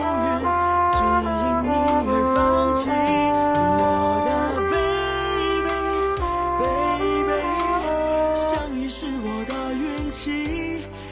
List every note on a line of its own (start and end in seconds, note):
0.00 0.41 E4
0.43 1.23 F4
1.23 1.64 E4
1.64 2.04 D4
2.04 2.86 C4
2.88 4.52 D4
4.55 6.20 G4
6.20 6.99 F4
6.99 7.40 G4
7.41 7.81 F4
7.81 8.61 D#4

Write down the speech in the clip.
云，只因你而放弃。我 baby baby 想你是我的运气